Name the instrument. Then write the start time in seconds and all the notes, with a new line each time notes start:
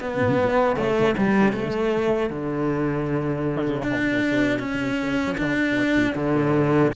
cello
0.00 B3
0.76 A3
1.17 G3
1.52 A3
2.29 D3
3.82 D4
4.58 C#4
5.37 D4
6.15 D3